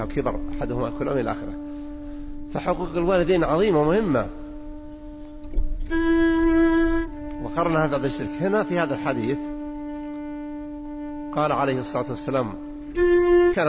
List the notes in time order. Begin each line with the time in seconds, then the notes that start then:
0.00 D4
5.90 E4
7.05 D4
12.95 F4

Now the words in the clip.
الكبر أحدهما كلهم إلى آخره. فحقوق الوالدين عظيمة ومهمة. وقرنها بعد الشرك. هنا في هذا الحديث قال عليه الصلاة والسلام كان